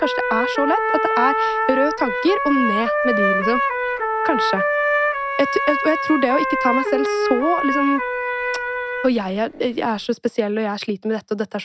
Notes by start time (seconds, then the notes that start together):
0.00 B4
0.55 A4
1.97 B4
2.26 C#5
2.84 D5
3.41 C#5
3.70 B4
3.99 A4
4.56 D5
5.12 C#5
6.29 C5
6.85 G#4
7.40 C#5
7.97 B4